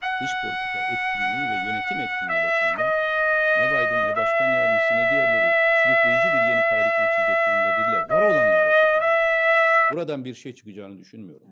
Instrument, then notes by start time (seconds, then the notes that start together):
trumpet
0.02 F#5
2.28 E5
2.77 D#5
4.15 E5
8.09 D#5
9.00 E5